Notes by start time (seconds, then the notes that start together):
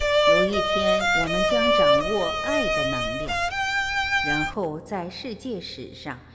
0.00 D5
0.52 D#5
1.00 F5
1.27 D#5
1.50 D5
2.00 D#5
3.28 F5
3.50 G5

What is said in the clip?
有一天我们将掌握爱的能量。然后在世界史上，